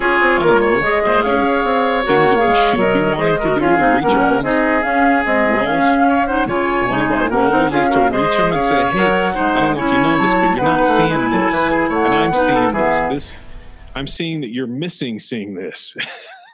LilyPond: <<
  \new Staff \with { instrumentName = "flute" } { \time 4/4 \tempo 4 = 146 cis''2 dis''4 f''4~ | f''4 fis''8. f''4 dis''4~ dis''16~ | dis''8. f''4 fis''4 dis''4 f''16~ | f''8. dis''4 f''4. fis''8 gis''16~ |
gis''4.~ gis''16 fis''4 f''4 dis''16~ | dis''8. f''4 fis''2 gis''16~ | gis''8. a''4 fis''4~ fis''16 gis''4~ | gis''4 fis''2 e''4 | }
  \new Staff \with { instrumentName = "oboe" } { \time 4/4 gis'4 ais'8 cis''4 c''8 cis''4~ | cis''2.~ cis''8. c''16~ | c''16 ais'8 gis'4 ais'4 gis'4~ gis'16~ | gis'2~ gis'8. cis''8 c''8 cis''16~ |
cis''4~ cis''16 c''8 ais'4 gis'8 ais'8 c''16~ | c''8. cis''2 c''4 cis''16~ | cis''4.~ cis''16 b'4.~ b'16 a'8 | b'8 gis'8 cis''4 b'8 a'8 gis'4 | }
  \new Staff \with { instrumentName = "clarinet" } { \time 4/4 f'2 gis'2~ | gis'4 fis'8. gis'4 ais'4 gis'16~ | gis'16 fis'8 f'8 dis'8 cis'4 dis'4 cis'16~ | cis'8. gis4 cis'4. dis'8 f'16~ |
f'8. dis'4 cis'8 dis'8 f'8 fis'8 gis'16~ | gis'4.~ gis'16 ais'4 dis'4 e'16~ | e'4.~ e'16 dis'4~ dis'16 e'4~ | e'2 dis'4 b4 | }
  \new Staff \with { instrumentName = "bassoon" } { \time 4/4 cis'8 c'8 ais4 gis4 cis'4 | c'4 ais4 gis8. fis4 gis16~ | gis8. cis'8 c'8 ais4 c'4 cis'16~ | cis'8. c'4 cis'2 cis16~ |
cis8. gis4 ais8 c'8 cis'4 gis16~ | gis8. cis'4 fis4 gis4 cis'16~ | cis'8. fis4 b8. a8 gis8 fis8 | e4 a4 b4 e4 | }
>>